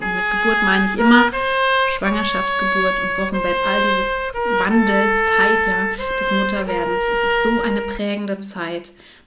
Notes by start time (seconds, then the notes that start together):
0.00 G#4
0.98 A#4
1.32 C5
2.03 C#5
3.32 C5
4.33 A#4
4.69 A4
5.98 C5
6.66 A#4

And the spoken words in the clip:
Und mit Geburt meine ich immer Schwangerschaft, Geburt und Wochenbett, all diese Wandelzeit ja, des Mutterwerdens. Es ist so eine prägende Zeit,